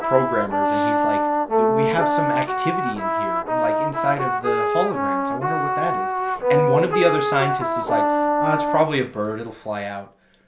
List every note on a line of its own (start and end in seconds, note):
0.00 0.49 E4
0.51 1.48 D4
1.48 1.97 A3
1.99 2.47 D4
2.47 2.96 F#4
2.96 3.46 E4
3.46 3.93 D#4
3.93 4.17 E4
4.18 4.42 F#4
4.44 4.92 G#4
4.92 5.41 C#4
5.41 6.39 F#4
6.40 6.89 B3
6.90 7.39 G#4
7.39 7.60 F#4
7.60 7.85 E4
7.88 8.87 D4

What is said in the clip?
programmers, and he's like, "We have some activity in here, and like inside of the holograms. I wonder what that is." And one of the other scientists is like, oh, "It's probably a bird. It'll fly out."